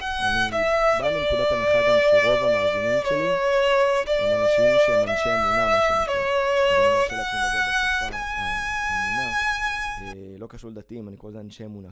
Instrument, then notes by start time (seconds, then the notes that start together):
violin
0.00 F#5
0.51 E5
1.02 D5
3.04 C#5
4.06 D5
5.06 E5
6.07 C#5
7.09 F#5
8.12 G#5